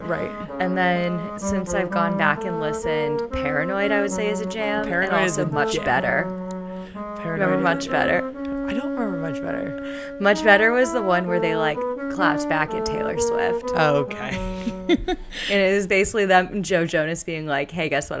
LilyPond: \new Staff \with { instrumentName = "bassoon" } { \time 4/4 \tempo 4 = 128 gis4 cis4 gis4 g8 f8 | g4 a4 ais4 c'4 | cis'8. fis4 cis4 gis4 a16~ | a16 gis8 fis2 gis4 cis'16~ |
cis'8. c'4 cis'2~ cis'16~ | cis'2 dis'4 e'4 | a4 b8 cis'8 d'4 a4 | ais4 b4 gis8 fis4. | }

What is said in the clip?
right. And then since I've gone back and listened, Paranoid I would say is a jam Paranoid and is also much jam. better. Paranoid Remember much better. I don't remember much better. Much better was the one where they like clapped back at Taylor Swift. Oh, okay. And it was basically them Joe Jonas being like, "Hey, guess what?